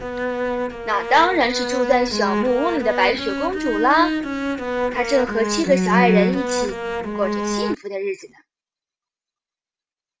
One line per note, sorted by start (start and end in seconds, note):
0.00 0.70 B3
0.70 1.41 A#3
1.41 2.11 B3
2.11 2.45 G#3
2.45 2.80 A#3
2.80 3.15 B3
3.17 3.52 C#4
3.53 4.23 D#4
4.23 4.58 C#4
4.58 4.92 B3
4.92 5.27 A#3
5.28 5.63 G#3
5.66 6.34 F#3
6.34 6.69 B3
6.69 7.04 A#3
7.04 7.75 G#3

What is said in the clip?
那当然是住在小木屋里的白雪公主啦。她正和七个小矮人一起过着幸福的日子呢。